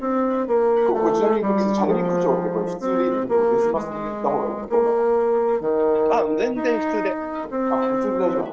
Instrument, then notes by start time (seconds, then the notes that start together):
bassoon
0.00 C4
0.47 A#3
0.92 A3
1.41 G3
1.86 F3
2.80 C4
3.28 A#3
3.73 G#3
4.69 A#3
5.60 D#3
6.54 D#4
7.50 C4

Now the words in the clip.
ここれちなみにこれ、しゃべり口調ってこれ普通でいいの？それともデスマスに行った方がいいのどうなの？あ、全然普通で。あ、普通で大丈夫なの？